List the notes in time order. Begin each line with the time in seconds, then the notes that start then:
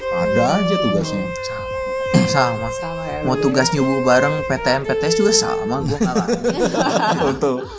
0.00 C5
0.48 D5
1.03 C5
3.30 G#4
3.54 A#4
3.76 C5
4.55 A#4
4.84 A4